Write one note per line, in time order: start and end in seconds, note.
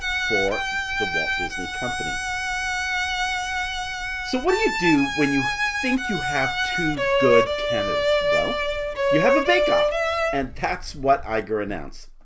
0.00 0.50 F#5
0.51 1.49 G5
1.49 4.47 F#5
4.48 4.97 A5
4.97 5.96 G#5
5.97 6.96 F#5
6.96 7.46 C#5
7.46 8.95 D5
8.95 9.44 C#5
9.44 9.91 D5
9.91 10.40 E5